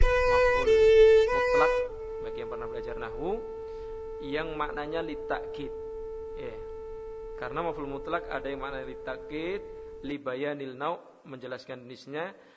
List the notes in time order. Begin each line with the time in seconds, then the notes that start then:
0.02 B4
0.65 A4
1.27 B4
1.87 A4